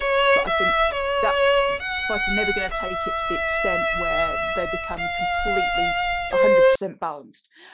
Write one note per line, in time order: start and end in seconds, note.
0.00 0.45 C#5
0.47 0.91 E5
0.91 1.79 C#5
1.79 2.69 F#5
2.70 4.96 E5
4.97 6.31 F5
6.31 6.75 C5